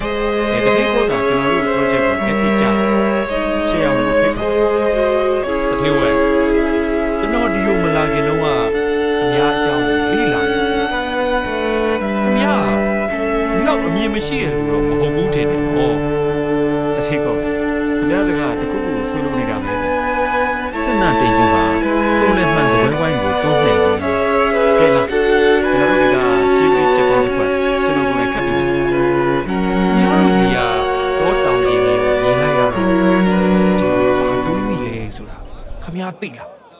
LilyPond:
<<
  \new Staff \with { instrumentName = "violin" } { \time 4/4 \tempo 4 = 55 dis''4 e''2 dis''8 cis''8 | dis''4 cis''4 e''2 | fis''2. e''4~ | e''4 fis''2.~ |
fis''2 gis''4 a''4 | gis''4 fis''4 e''4 fis''8 gis''8 | a''4 gis''2 fis''4~ | fis''4 d''4 cis''8 b'4. | }
  \new Staff \with { instrumentName = "violin" } { \time 4/4 c''4 cis''8 c''8 cis''2 | c''4 gis'2 a'4~ | a'2 b'2 | a'1~ |
a'2 b'4 cis''4 | b'8 cis''8 d''4 cis''8 b'8 a'8 b'8 | cis''2~ cis''8 b'8 ais'4 | cis''4. b'8 ais'4 fis'4 | }
  \new Staff \with { instrumentName = "viola" } { \time 4/4 gis'2 ais'4 dis'4 | gis'8 fis'8 e'2. | d'1 | cis'4 d'2.~ |
d'2. e'4~ | e'4 b'8 a'8 gis'4 fis'4~ | fis'2 f'4 cis'4 | fis'2 e'8 d'4. | }
  \new Staff \with { instrumentName = "cello" } { \time 4/4 gis4 cis'4 g4 gis4~ | gis4 cis'2. | d'4. cis'8 b8 a8 g4 | a4 d2. |
d'4 c'4 b4 a4 | gis8 a8 b4 cis'4 d'4 | cis'8 b8 cis'4 cis4 fis4 | ais4 b4 fis4 b,4 | }
>>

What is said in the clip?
အဲတထေးကောသာကျွန်တော်တို့ project ကိုမျက်စိကြရင် ရှယ်ယာဝင်မှုဖိတ်ခေါ်ပါတယ်တထေးဝံကျွန်တော်ဒီကိုမလာခင်တော့ကအများအကြောင်းလိလာခဲ့ဘူးခမရဒီလောက်အမြင်မရှိတဲ့လူတော့မဟုတ်ဘူးထင်တယ်နော်တထေးကော ခမ ्या စကားတခုခုကိုဆိုလိုနေတာပဲဗျာ စစ်နာတင်ကျူဟာစုံလက်မှန်စပွဲဝိုင်းကိုတွန်းလှည့်ရင်းကဲလားကျွန်တော်တို့ဒေသရှီပရီချက်ပေါင်းတစ်ခွက်ကျွန်တော်ကိုယ်တိုင်ခတ်ပြင်မယ်ဗျာခမရတို့စီကတောတောင်ရီမြေကိုမြင်လိုက်ရတော့ကျွန်တော်ဘာတွေးမိလဲဆိုတာခမရသိလား